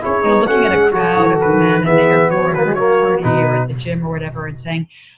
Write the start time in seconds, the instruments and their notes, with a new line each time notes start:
0.00 tuba C#4, trombone E4, horn G#4, trumpet C#5
0.23 tuba B3, trombone D#4
0.46 tuba A3, trombone C#4, horn F#4, trumpet F#5
0.70 tuba G#3, horn G#4
0.91 tuba F#3, trombone F#4, horn A4, trumpet C#5
1.16 tuba E3
1.40 tuba D#3, trumpet B4
1.83 tuba E3, trombone B3, horn G#4, trumpet E5
2.30 tuba F#3, horn F#4, trumpet C#5
2.53 trombone A#3, trumpet B4
2.64 trombone G#3
2.74 trombone A#3, trumpet C#5
3.22 tuba B2, trombone D#4, trumpet B4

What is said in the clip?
you know looking at a crowd of men in the airport or at a party or at the gym or whatever and saying,